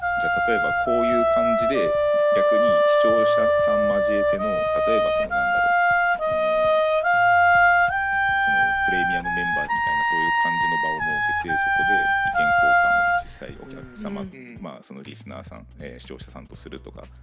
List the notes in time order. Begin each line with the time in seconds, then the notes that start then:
0.00 F5
0.85 E5
1.73 D5
4.37 D#5
5.29 F5
6.18 D#5
7.03 F5
7.89 G5
9.22 G#5
9.67 A#5
10.99 G#5
11.47 G5
12.33 F5